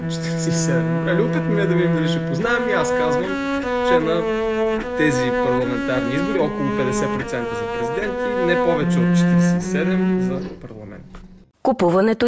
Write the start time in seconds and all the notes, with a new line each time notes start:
0.00 E3
2.43 B3
3.26 C#4
3.62 B3
4.01 A3
4.82 B3
5.62 C#4
6.40 G#3
7.22 A#3
8.04 B3
8.80 F3
9.63 F#3